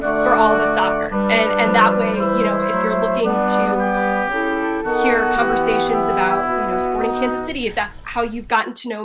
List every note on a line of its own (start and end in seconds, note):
0.00 1.09 D3
0.00 1.08 A3
0.00 1.08 F#4
0.00 1.07 D5
1.10 1.63 G3
1.10 2.72 G3
1.10 2.17 D4
1.10 2.14 B4
1.63 2.16 F3
2.14 2.69 E3
2.14 3.22 E4
2.14 3.21 C5
2.71 3.23 F#3
2.71 3.24 A3
3.22 4.26 G3
3.22 4.31 B3
3.22 3.76 D4
3.22 4.29 B4
3.78 4.83 G4
4.26 4.80 C#3
4.26 4.84 E4
4.26 5.37 A4
4.83 5.36 D#3
4.83 7.52 B3
4.83 5.91 F#4
5.36 6.43 E3
5.36 6.44 G4
5.92 6.98 E4
6.44 7.51 B2
6.44 7.52 F#4
6.98 7.52 D#4